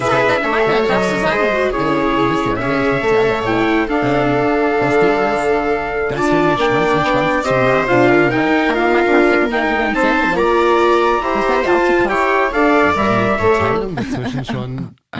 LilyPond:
<<
  \new Staff \with { instrumentName = "trumpet" } { \time 4/4 \tempo 4 = 139 e''2 dis''2 | cis''2 e''2 | g''4 f''2.~ | f''2~ f''16 a''4 g''8.~ |
g''4~ g''16 dis''4 f''4 g''8.~ | g''16 f''4.~ f''16 g''4 a''4 | ais''2. a''4 | g''4 f''4 e''2 | }
  \new Staff \with { instrumentName = "viola" } { \time 4/4 b'4 cis''2 c''4 | gis'2 cis''2~ | cis''4 a'2.~ | a'2~ a'16 d''4.~ d''16~ |
d''4~ d''16 c''4. ais'4~ ais'16~ | ais'2. c''4 | d''2 c''2 | cis''4 d''2 cis''4 | }
  \new Staff \with { instrumentName = "viola" } { \time 4/4 gis'4 a'2 gis'8 fis'8 | e'2 gis'4 a'4 | e'4 d'2.~ | d'2~ d'16 f'4 d'8.~ |
d'4~ d'16 g'4 f'4 dis'8.~ | dis'16 f'4.~ f'16 dis'2 | f'2 g'4 f'4 | g'4 a'4 ais'4 a'8 g'8 | }
  \new Staff \with { instrumentName = "bassoon" } { \time 4/4 e'4 a4 fis4 gis4 | cis2 cis'4 a4~ | a4 d'2 d4~ | d2~ d16 d'4 ais8.~ |
ais16 b4 c'4 d'4 dis'8.~ | dis'4 d'4 dis'4 c'4 | ais2 e'4 f'4 | e'4 d'4 g4 a4 | }
>>